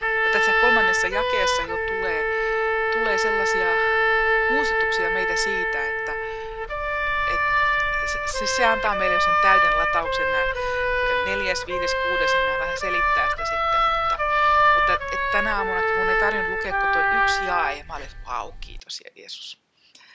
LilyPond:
\new Staff \with { instrumentName = "oboe" } { \time 4/4 \tempo 4 = 108 a'2 b'4 a'4~ | a'1~ | a'1 | d''2. c''4 |
d''2 c''4 b'4~ | b'4 c''2 d''4 | e''4. d''4. cis''4 | a'2 g'2 | }